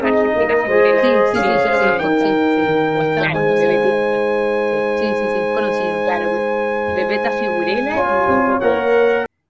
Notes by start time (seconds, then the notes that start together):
0.00 C4 D#4 G#4 D#5
0.35 A#3 A#4
0.67 G#3 G#4 C5
1.34 C#4 C#5 F5
1.67 C5
1.98 D#4 A#4 G5
2.65 D#3
3.32 G#3 C5 G#5
7.93 C#4 F4 C#5
8.27 C4
8.60 A#3 A#4 F#5